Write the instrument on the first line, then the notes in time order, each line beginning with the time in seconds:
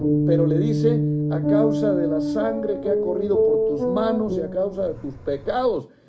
tuba
0.00 D3
1.42 D4
2.37 C#4
2.83 G#3
3.32 A3
3.78 B3
4.29 F#3